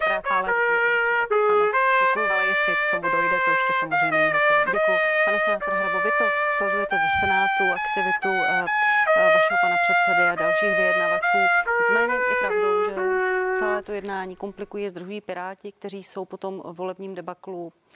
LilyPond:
\new Staff \with { instrumentName = "trumpet" } { \time 4/4 \tempo 4 = 139 dis''8 cis''8 ais'2 gis'4 | c''4 d''2 c''4~ | c''4 f''8 dis''8 d''8. c''16 dis''4~ | dis''4 d''2. |
g''2 gis''4 fis''4 | gis''4 dis''4 f''2 | dis''2 f''4 ais'4 | b'4 gis'4 fis'2 | }